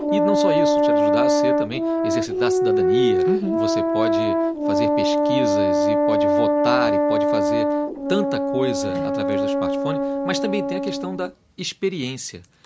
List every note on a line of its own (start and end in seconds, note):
0.00 1.70 D4
1.71 2.27 E4
2.28 3.41 F#4
3.41 4.54 E4
4.54 7.93 D4
7.94 11.34 C#4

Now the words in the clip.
E não só isso, te ajudar a ser também, exercitar a cidadania. Uhum. Você pode fazer pesquisas e pode votar e pode fazer tanta coisa é. através do smartphone, mas também tem a questão da experiência.